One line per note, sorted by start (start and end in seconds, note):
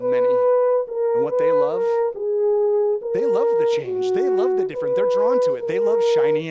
0.00 0.86 B4
0.87 1.28 A#4
1.28 1.69 B4
1.69 2.12 A#4
2.14 3.00 G#4
3.02 3.84 A#4
3.84 4.69 F#4
4.73 5.58 B4
5.59 6.43 A#4